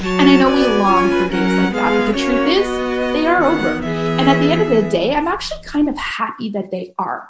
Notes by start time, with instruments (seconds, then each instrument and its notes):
0.00 cello F#3, viola F#4, violin C#5 A5
0.44 cello B3, violin D5 G#5
0.85 cello C#4, viola F4, violin C#5
1.10 violin B4
1.29 cello F#3, viola C#4, violin A#4 F#5
1.71 cello G#3, viola B3, violin G#4 F5
2.12 cello A#3, viola C#4, violin F#4 C#5
2.54 viola B3, cello B3, violin D#5
3.38 cello D#3, violin F#5
3.81 cello E3, violin G#4 E5